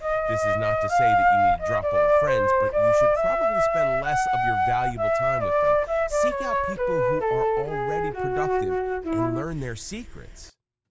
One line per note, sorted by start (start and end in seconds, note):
0.00 0.89 D#5
0.89 1.57 F5
1.59 1.81 D#5
1.82 2.26 D5
2.26 2.71 C5
2.72 3.16 D5
3.16 4.02 E5
4.02 4.92 F#5
4.97 5.40 E5
5.40 5.85 D5
5.87 6.09 E5
6.10 6.30 D5
6.30 6.75 C#5
6.77 7.20 B4
7.20 7.65 A4
7.67 8.12 G#4
8.13 9.03 F#4
9.03 9.48 E4